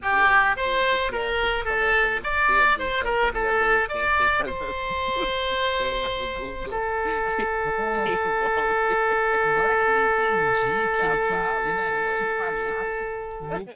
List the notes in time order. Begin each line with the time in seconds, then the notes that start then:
0.02 G4
0.56 C5
1.12 A#4
1.65 A4
2.23 D5
2.79 C5
3.04 A#4
3.34 A4
3.89 D5
4.46 C5
6.70 A4